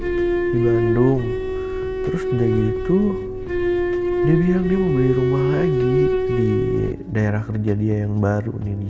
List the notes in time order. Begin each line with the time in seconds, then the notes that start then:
0.00 F4
1.16 F#4
3.47 F4
4.62 F#4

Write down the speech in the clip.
di Bandung. Terus udah gitu dia bilang dia mau beli rumah lagi di daerah kerja dia yang baru nih di